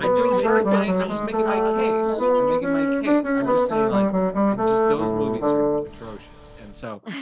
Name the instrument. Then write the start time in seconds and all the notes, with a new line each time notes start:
bassoon
0.00 B3
0.42 A3
0.64 G3
0.86 F#3
1.07 G#3
1.31 A3
2.17 B3
2.61 C#4
3.05 D4
3.23 C#4
3.45 B3
3.69 A3
3.90 G3
4.12 F#3
4.34 G3
4.57 A3
4.96 A2
5.40 D3